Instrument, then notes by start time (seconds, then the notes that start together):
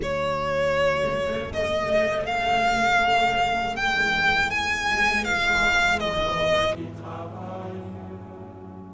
violin
0.02 C#5
1.52 D#5
2.26 F5
3.76 G5
4.50 G#5
5.24 F5
5.99 D#5